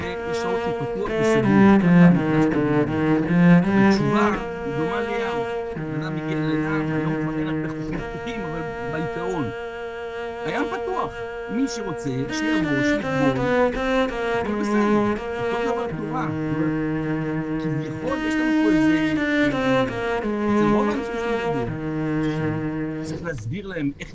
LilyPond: \new Staff \with { instrumentName = "cello" } { \time 4/4 \tempo 4 = 83 ais4. a8 g8 f8 dis8 d8 | dis8 f8 g8 gis8 ais2 | dis2. ais4~ | ais1~ |
ais4 dis'8 d'8 c'8 b8 c'8 ais8 | gis4 ais4 dis2~ | dis4 dis'4. d'8 c'8 ais8 | gis4 ais4 dis2 | }